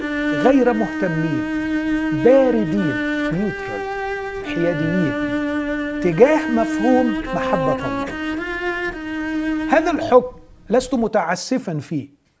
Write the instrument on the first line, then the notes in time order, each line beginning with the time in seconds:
cello
0.00 D4
0.53 D#4
2.76 D4
3.33 G4
4.44 D4
6.11 D#4
7.25 C4
7.79 C#4
8.10 D#4
8.38 F4
8.93 D#4